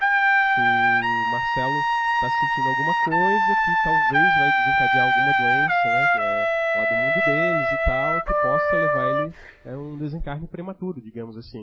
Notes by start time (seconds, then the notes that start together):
0.00 G5
1.02 A#5
3.10 A5
4.13 G5
5.68 F5
6.18 E5
8.26 D5